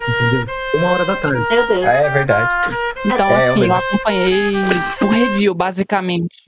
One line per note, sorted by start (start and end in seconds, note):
0.00 0.45 A#4
0.47 1.33 C5
1.33 1.78 A#4
1.81 2.02 G#4
2.02 2.25 G4
2.27 2.70 F4
2.70 2.93 A#4
2.95 3.14 C5
3.14 3.59 D5
3.61 4.06 C5
4.07 4.29 A#4
4.30 4.52 G#4
4.52 4.97 G4
4.97 5.41 C5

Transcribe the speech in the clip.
entendeu? Uma hora da tarde. Meu Deus. Ah, é verdade. Então, É, assim, eu verdade. acompanhei por review, basicamente.